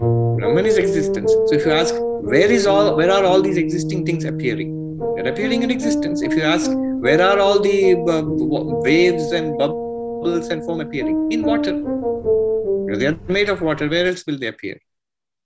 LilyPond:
\new Staff \with { instrumentName = "tuba" } { \time 4/4 \tempo 4 = 147 ais,4 ais8 a8 g4 a4 | ais4. gis8 g8 dis8 ais4 | dis1~ | dis16 ais4 c'4 d'4 dis'8.~ |
dis'16 c'4 ais4 gis4 ais8.~ | ais16 dis4 ais2~ ais8.~ | ais2. dis'4 | d'4 c'8 ais8 a4 g4 | }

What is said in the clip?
Brahman is existence. So if you ask, where is all, where are all these existing things appearing? They're appearing in existence. If you ask, where are all the uh, waves and bubbles and foam appearing? In water. They are made of water. Where else will they appear?